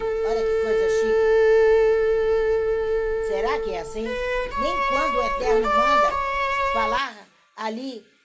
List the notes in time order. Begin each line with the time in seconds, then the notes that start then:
0.00 A4
4.05 B4
4.51 C#5
5.43 A4
5.63 D5
6.10 C#5